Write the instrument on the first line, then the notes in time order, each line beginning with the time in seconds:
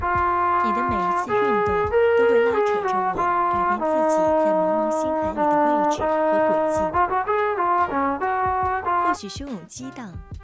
trombone
0.01 F4
1.28 G#4
1.91 A#4
2.53 G#4
2.83 F#4
3.17 F4
3.79 D#4
5.35 D4
5.99 D#4
6.93 F4
7.09 F#4
7.26 G#4
7.57 F4
7.90 C#4
8.20 F#4
8.84 F4